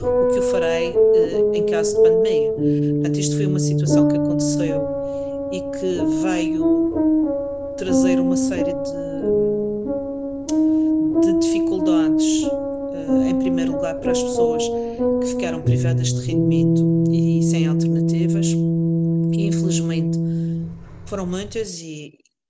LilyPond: \new Staff \with { instrumentName = "tuba" } { \time 4/4 \tempo 4 = 93 b4. a8 gis4 a4 | d2 d'4~ d'16 cis'8.~ | cis'4~ cis'16 dis'4 e'8 dis'8 cis'8.~ | cis'16 c'4 cis'4 gis4 cis'8.~ |
cis'16 dis'4 e'4 dis'4 cis'8.~ | cis'16 c'4 cis'8 b8 ais4 b8.~ | b16 b,4 e2~ e8.~ | e1 | }